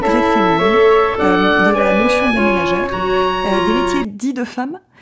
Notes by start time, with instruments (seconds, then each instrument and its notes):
0.00 tuba C#4, clarinet E4, flute A4, oboe E5
0.58 tuba A3, clarinet A4, flute C#5
1.17 tuba D4, flute D5, oboe F#5
1.73 tuba C#4, clarinet B4, oboe G#5
2.03 tuba B3
2.34 tuba C#4, clarinet F4, flute C#5
2.89 tuba F#3, clarinet F#4, oboe A#5
3.48 clarinet F4